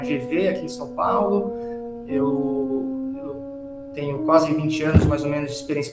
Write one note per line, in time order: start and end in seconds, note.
0.00 1.03 B3
1.04 2.07 A#3
2.09 3.12 C4
3.12 4.15 C#4
4.15 5.18 D#4
5.18 5.69 C#4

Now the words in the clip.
GV, aqui em São Paulo. Eu, eu tenho quase 20 anos, mais ou menos, de experiência